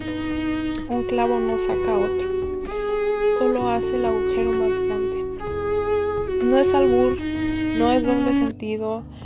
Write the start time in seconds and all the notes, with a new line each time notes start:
0.00 D#4
0.92 F#4
2.67 G#4
3.58 F#4
5.39 G#4
6.27 F#4
7.17 D#4
8.04 C#4